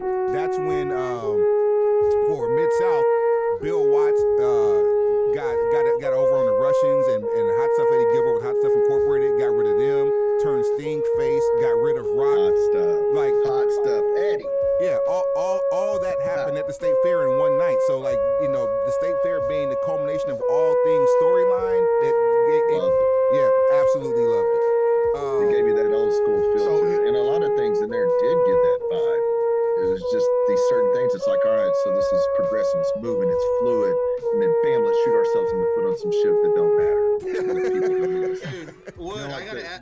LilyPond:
\new Staff \with { instrumentName = "horn" } { \time 4/4 \tempo 4 = 50 fis'4 gis'4 ais'4 gis'4~ | gis'8 ais'8 c''4 ais'4 gis'4~ | gis'4 ais'4 gis'2 | cis''2 c''4 cis''4~ |
cis''4 b'4 ais'4 c''4 | ais'4 gis'2~ gis'16 b'8. | ais'4 b'4 cis''4. b'8~ | b'8 ais'4. gis'4 fis'4 | }